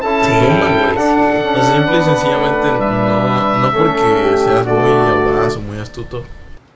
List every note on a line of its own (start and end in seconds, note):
0.00 0.94 C#4
0.00 0.95 E4
0.00 1.86 A4
0.00 0.46 A5
0.48 0.94 G5
0.95 3.73 D4
0.95 1.42 D4
0.95 2.80 F#5
1.42 1.88 C#4
1.86 2.34 B3
1.86 3.70 B4
2.34 2.77 A3
2.77 3.70 G3
2.77 4.64 E5
3.72 4.63 A3
3.72 4.65 C#4
3.72 4.18 A4
4.21 4.63 G4
4.63 5.55 D3
4.63 5.58 A3
4.63 5.55 F#4
4.63 5.57 D5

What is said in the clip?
te Sí, tumban, güey. sí. O sea, simple y sencillamente no, no porque seas muy audaz o muy astuto